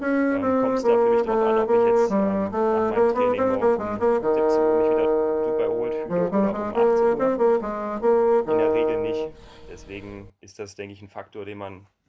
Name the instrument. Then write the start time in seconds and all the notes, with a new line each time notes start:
bassoon
0.00 C#4
0.40 C4
0.82 A#3
1.25 A3
1.66 A#3
2.08 G3
2.51 A3
2.94 A#3
3.13 B3
3.37 C4
3.60 A#3
3.77 G#3
3.99 A#3
4.21 D#3
6.09 F3
6.31 G3
6.51 G#3
6.74 A#3
7.18 C4
7.37 A#3
7.61 G#3
8.01 A#3
8.45 D#3